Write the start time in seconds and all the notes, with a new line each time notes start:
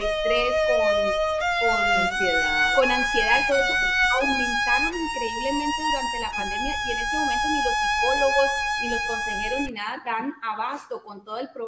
0.00 D#5
1.40 F5
2.11 F#5
2.81 G#5
3.51 F#5
4.20 G#5
4.92 A#5
6.32 G#5